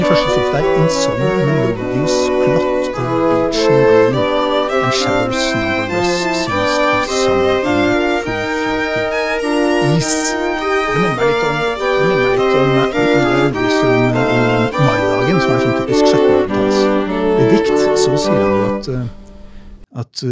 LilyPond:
<<
  \new Staff \with { instrumentName = "violin" } { \time 4/4 \tempo 4 = 102 d''4 cis''2 b'4~ | b'2 c''4 d''4 | e''8 f''8 g''4 a''4 g''4 | dis''4 f''4 g''4. gis''8 |
ais''4 g''2 f''4 | g''4 dis''4 f''4 g''4 | f''4 g''2 a'4 | g'4 a'2 b'4 | }
  \new Staff \with { instrumentName = "viola" } { \time 4/4 cis''8 b'4. ais'4 fis'4~ | fis'4 gis'4 a'4 g'4~ | g'4 c''2 d''4 | c''4. ais'2~ ais'8~ |
ais'2 dis''4 d''4~ | d''4 c''4 ais'8 gis'8 g'4 | c''4 d''8 g'4. fis'4 | d'4. e'8 fis'4 g'4 | }
  \new Staff \with { instrumentName = "horn" } { \time 4/4 d'8 fis'8 g'8 cis'8 fis'8 e'8 d'4~ | d'4 e'2 d'4 | c'8 d'8 e'4 f'8 e'8 d'4 | g'4 f'4 dis'2 |
f'4 dis'8 f'8 g'8 gis'8 ais'4 | g'2 f'4 dis'4~ | dis'4 d'4 e'4 d'8 c'8 | b4 a4 d'2 | }
  \new Staff \with { instrumentName = "bassoon" } { \time 4/4 b4 e4 fis4 b,4~ | b,4 e4 a4 b4 | c'2 f4 b4 | c'4 d'4 dis'2 |
d'4 dis'2 ais4 | b4 c'4 d'4 dis'4 | a4 b4 c'4 d'4 | g4 fis4 d4 g4 | }
>>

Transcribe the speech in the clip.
i første strofe der In some melodious plot of beach and green and shadows numberless singest of summer in full-throated ease. Det minner meg litt om det minner meg litt om når jeg underviser om eh, i Maidagen, som er sånn typisk 1700-tallsdikt, så sier han jo at, eh, at